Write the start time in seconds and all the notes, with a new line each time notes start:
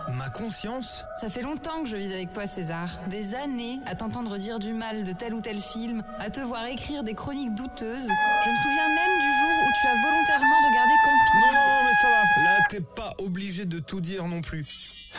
0.00 F#5
8.08 G#5
10.41 A5
11.52 G#5